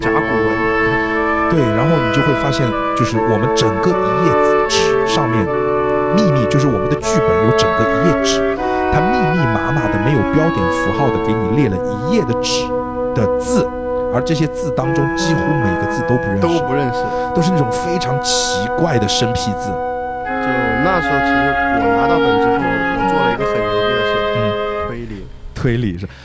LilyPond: <<
  \new Staff \with { instrumentName = "flute" } { \time 4/4 \tempo 4 = 77 cis''4. d''8 e''4. d''8 | cis''4 d''4 cis''4 d''4~ | d''4 e''2 fis''4 | gis''2 fis''2~ |
fis''2. gis''4~ | gis''4 fis''2.~ | fis''2. f''4~ | f''8 fis''8 gis''4 dis''2 | }
  \new Staff \with { instrumentName = "oboe" } { \time 4/4 a'2 b'2 | a'1~ | a'4 cis''2 b'4~ | b'4 cis''2 b'4~ |
b'1~ | b'1~ | b'2 gis'2 | ais'4 gis'8 ais'8 c''2 | }
  \new Staff \with { instrumentName = "clarinet" } { \time 4/4 e'1~ | e'4 fis'4 g'8 e'8 fis'4~ | fis'4 a'4. g'8 fis'4 | e'2. dis'4~ |
dis'2. e'4~ | e'4 dis'2.~ | dis'2. cis'4~ | cis'2 gis'2 | }
  \new Staff \with { instrumentName = "bassoon" } { \time 4/4 a,4 a4 gis2 | a4 fis8 d8 a4 d4~ | d4 a4 cis'4 dis'4 | e'8 dis'8 cis'8 b8 a4 b4~ |
b2. e8 fis8 | gis8 e8 b2.~ | b2 c'4 cis'4 | ais4 f8 fis8 gis2 | }
>>